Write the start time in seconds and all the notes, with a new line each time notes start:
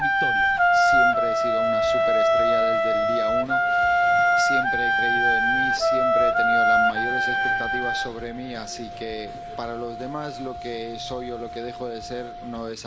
0.00 G5
0.58 F5
1.13 E5
3.48 F5
4.63 G5
5.78 E5
6.33 F5
6.93 G5
8.07 F5